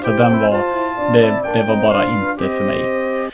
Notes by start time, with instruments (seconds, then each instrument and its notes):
0.00 tuba E4, trombone G4, horn C5, trumpet G5
0.29 tuba C4, trombone E4
0.51 trombone F4, tuba F4, trumpet A5
0.72 tuba E4
0.95 tuba D4, horn D5
1.20 tuba C4, trombone E4
1.43 tuba A#3, trombone D4, trumpet G5
1.65 tuba C4, trombone D#4, horn C5
1.90 tuba D4, trombone F4, trumpet F5
2.13 horn B4
2.37 tuba C4, trombone G4, horn C5, trumpet D#5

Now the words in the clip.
Så den var, det, det var bara inte för mig.